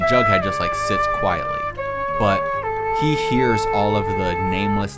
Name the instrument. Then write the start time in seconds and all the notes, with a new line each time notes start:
flute
0.00 E5
0.41 D5
1.76 C#5
2.62 A4